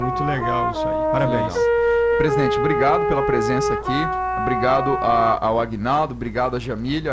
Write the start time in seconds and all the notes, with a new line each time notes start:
0.00 F#4
0.40 F4
0.74 D#4
1.54 A#4
2.27 G#4
3.84 F#4